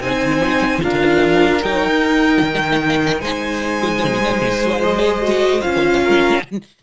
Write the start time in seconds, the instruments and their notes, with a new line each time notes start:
0.00 cello C4, viola D#4, violin C5 G#5
0.81 cello D4, viola F4, violin A#4 F5
1.61 viola D#4, cello D#4, violin G5
2.42 cello D#3
3.20 cello G#3, violin C5 G#5
4.82 viola G#4, violin D#5
5.21 viola F#4
5.61 cello C#4, viola F4, violin F5
6.03 violin A#4